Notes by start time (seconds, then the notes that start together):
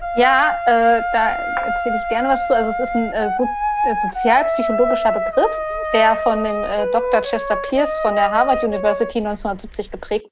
0.00 F5
3.16 F#5
3.38 G#5
4.13 F#5
4.35 E5
5.31 D#5
6.77 B4
7.23 C#5
7.73 D#5
8.68 C#5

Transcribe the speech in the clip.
Ja, äh, da erzähle ich gerne was zu. Also es ist ein äh, so, äh, sozialpsychologischer Begriff, der von dem äh, Dr. Chester Pierce von der Harvard University 1970 geprägt